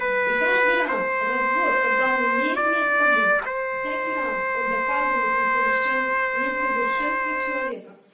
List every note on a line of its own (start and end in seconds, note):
0.00 0.86 B4
0.87 2.55 C5
2.55 3.41 D5
3.46 7.72 C5